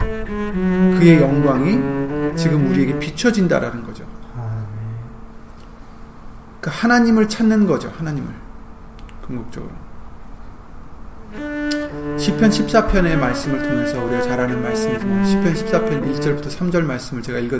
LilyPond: \new Staff \with { instrumentName = "cello" } { \time 4/4 \tempo 4 = 116 a8 gis8 fis4 e8 d8 cis4 | d8 e8 fis8 d8 a2~ | a1~ | a1~ |
a1~ | a2 d'4 d4~ | d4 cis'4 d'4 b4 | a4 g4 a4 d4 | }